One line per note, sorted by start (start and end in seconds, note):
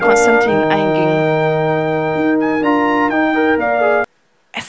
0.00 0.48 A#3
0.00 0.45 D4
0.00 3.32 A#4
0.00 0.47 F5
0.45 2.14 D#3
0.45 2.59 D#4
0.45 2.38 G5
2.14 2.61 D#4
2.40 2.63 G#5
2.61 3.08 D4
2.61 3.11 F4
2.61 3.09 A#5
3.08 3.56 D#4
3.08 3.34 D#4
3.08 3.57 G5
3.32 3.81 A#4
3.32 3.56 D#5
3.57 4.04 A#3
3.57 4.04 D5
3.57 4.04 F5
3.81 4.04 G#4